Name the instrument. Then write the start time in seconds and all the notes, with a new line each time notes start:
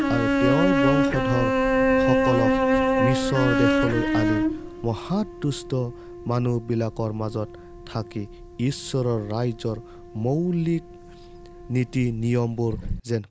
cello
0.00 C#4
1.14 C4
3.35 C#4
3.91 D#4
4.46 F4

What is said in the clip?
আৰু তেওঁৰ বংশধৰসকলক মিছৰ দেশলৈ আনি মহাদুষ্ট মানুহবিলাকৰ মাজত থাকি ঈশ্বৰৰ ৰাইজৰ মৌলিক নীতি নিয়মবোৰ যেন